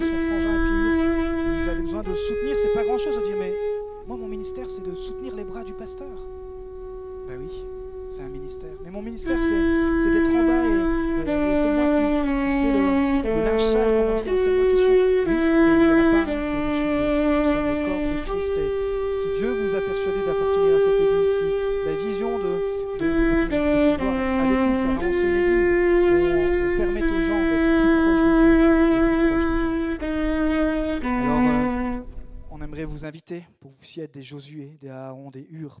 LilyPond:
\new Staff \with { instrumentName = "viola" } { \time 4/4 \tempo 4 = 60 e'2 gis'2 | fis'1~ | fis'4~ fis'16 e'2 d'8.~ | d'16 cis'4 a4 fis'4 e'8.~ |
e'16 d'2 g'4.~ g'16~ | g'2. e'8 d'8 | c'4 f'2 e'4~ | e'2 dis'4 b4 | }